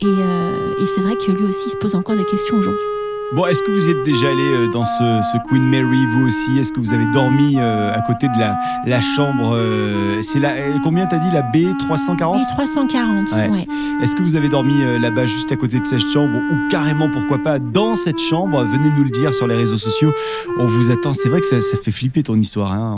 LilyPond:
\new Staff \with { instrumentName = "clarinet" } { \time 4/4 \tempo 4 = 88 g'2. gis'4~ | gis'4 g'4 f'4 ais4 | dis'2 d'4 ais4 | b4 cis'4 fis'8 e'8 dis'8 cis'8 |
b4 cis'4 b8 dis'4. | d'4 dis'2 d'4~ | d'2 f'8 e'8 d'4 | g'4 a'4 f'4 g'4 | }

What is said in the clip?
Et, euh, et c'est vrai que lui aussi se pose encore des questions aujourd'hui. Bon, est-ce que vous y êtes déjà allé euh, dans ce, ce Queen Mary, vous aussi? Est-ce que vous avez dormi euh, à côté de la, la chambre euh, C'est la combien t'as dit la B 340 Et 340, Ouais. ouais. Est-ce que vous avez dormi euh, là-bas juste à côté de cette chambre ou carrément pourquoi pas dans cette chambre? Venez nous le dire sur les réseaux sociaux. On vous attend. C'est vrai que ça, ça fait flipper ton histoire. Hein.